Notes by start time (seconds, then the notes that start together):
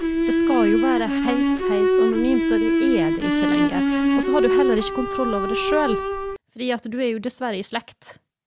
0.00 E4
1.04 C#4
1.59 F#4
2.13 E4
3.20 D4
3.70 C#4
4.23 F#4
4.79 G4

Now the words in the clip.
Det skal jo være helt, helt anonymt, og det er det ikke lenger. Og så har du heller ikke kontroll over det sjøl, fordi at du er jo dessverre i slekt